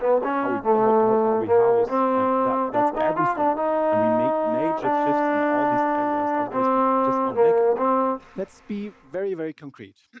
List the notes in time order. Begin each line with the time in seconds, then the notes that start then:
0.00 B3
0.23 C#4
0.63 A3
1.46 A#3
1.88 C4
2.72 D4
2.95 D#4
3.16 F4
3.36 D4
3.56 D#4
4.83 D4
6.52 C4
7.34 A#3
7.77 C4